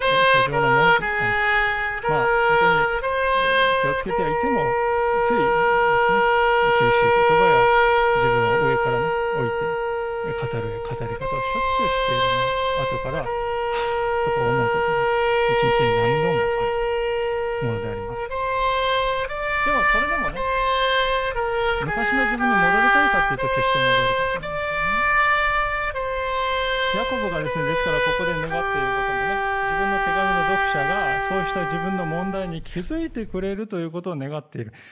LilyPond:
\new Staff \with { instrumentName = "oboe" } { \time 4/4 \tempo 4 = 59 c''8 ais'8 gis'4 ais'4 c''4 | ais'1~ | ais'2. c''4~ | c''4 ais'2.~ |
ais'2 c''4 d''4 | c''4 ais'8 gis'8 g'4 c''4 | d''4. c''4. b'4 | g'1 | }